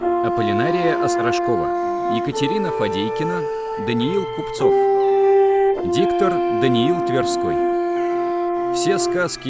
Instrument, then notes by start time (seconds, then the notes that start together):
horn
0.01 F4
2.31 A4
4.60 G4
5.77 F4